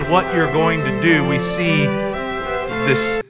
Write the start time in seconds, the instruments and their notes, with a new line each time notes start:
0.00 double bass C4, cello G4, viola C5, violin E5
0.25 double bass B3
0.53 double bass A3, cello A4
0.80 double bass G3
1.08 double bass F3, violin D5
1.62 double bass G3, cello G4, viola B4
2.12 double bass C4, viola C5, violin E5
2.44 double bass B3
2.68 double bass A3, cello A4, violin F5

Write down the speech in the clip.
what you're going to do, we see this